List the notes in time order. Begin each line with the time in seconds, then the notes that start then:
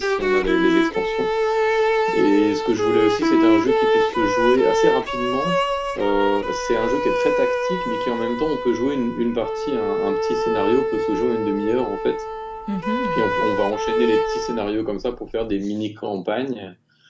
0.01 G4
0.21 F#4
0.46 E4
0.93 A4
2.76 G#4
3.21 E4
3.65 A4
4.13 B4
4.57 A4
5.05 C#5
6.00 A#4
6.42 B4
9.38 A4
12.82 B4
13.72 A4